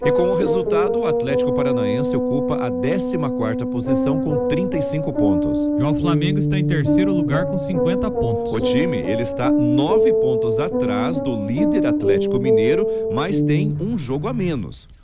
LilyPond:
\new Staff \with { instrumentName = "tuba" } { \time 4/4 \tempo 4 = 140 b4 ais8 gis8 ais4 b4~ | b1~ | b4 c'4 b4 cis'4 | d'2 d2 |
d'4 cis'4 b4 ais4 | b4 cis'4 d'4 a4~ | a4 b4 cis'4 d'4 | g4 a2 d4 | }